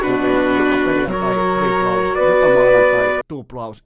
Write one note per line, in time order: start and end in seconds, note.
0.00 1.06 B2
0.00 1.08 D4
0.00 1.07 F#4
0.00 1.09 B4
1.06 2.13 F#3
1.06 3.21 F#4
1.06 2.15 A#4
1.06 2.15 C#5
2.15 3.21 B3
2.15 3.21 B4
2.15 3.21 D5